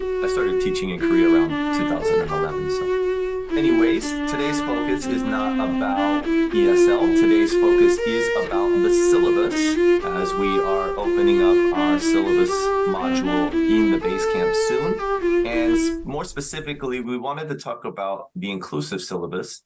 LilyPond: \new Staff \with { instrumentName = "viola" } { \time 4/4 \tempo 4 = 120 fis'2 e'4 d'4 | a'8 g'8 fis'2 e'4 | d'2 c'2 | d'8 e'8 f'4 e'4 f'4 |
ais'4 f'2 dis'8 f'8 | g'2 f'4. d'8 | e'8 f'8 g'4 c'8 d'8 e'4 | a'2 g'8 f'8 e'4 | }